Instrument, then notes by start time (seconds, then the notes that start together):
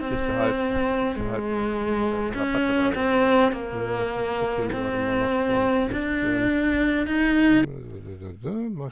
cello
0.00 C4
1.15 G#3
2.34 C#4
2.94 C4
3.51 A#3
4.72 C4
5.91 D4
7.06 D#4